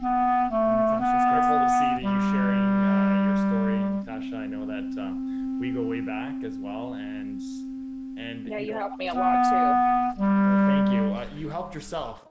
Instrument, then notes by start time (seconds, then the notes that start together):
clarinet
0.00 B3
0.49 A3
0.98 B3
2.01 G3
4.02 C4
9.12 B3
10.16 G3